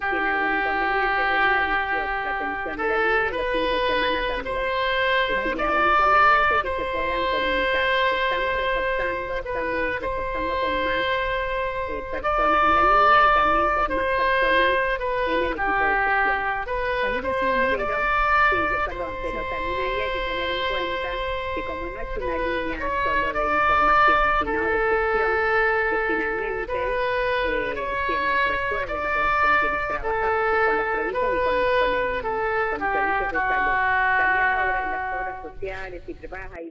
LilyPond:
\new Staff \with { instrumentName = "oboe" } { \time 4/4 \tempo 4 = 54 g'2~ g'8 a'8 b'4 | c''4 d''4 c''2~ | c''8 b'8 c''2 d''4~ | d''8 c''4 b'8 g'4 b'8 c''8 |
d''4 c''2. | b'8 cis''8 d''4 a'2 | b'4 cis''4 d''4 a'4 | b'4 a'8 g'8 fis'2 | }